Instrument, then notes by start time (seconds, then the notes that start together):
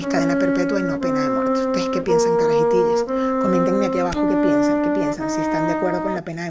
bassoon
0.00 C#4
1.00 C4
2.06 A#3
3.06 C4
4.13 D4
5.18 D#4